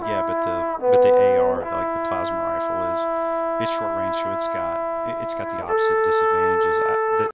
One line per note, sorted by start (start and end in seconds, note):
0.00 0.79 E4
0.79 1.60 B3
1.61 5.66 E4
5.68 7.30 A4